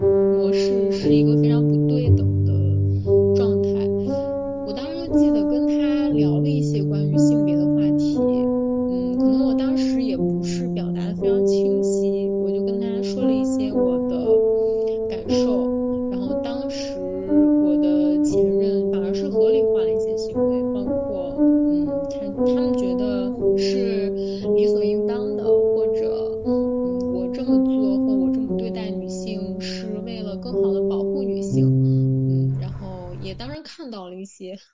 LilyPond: \new Staff \with { instrumentName = "tuba" } { \time 4/4 \tempo 4 = 59 g4 d4 g,4 g4 | cis'4 d'4 d4 d'4 | b4 c'4 f4 g4~ | g4 c'8 b8 a4 b4 |
cis'4 d'4 g4 a4 | b8 cis'8 d'8 cis'8 b4 g4 | gis4 a4 b4 c'4 | fis2 g4 c4 | }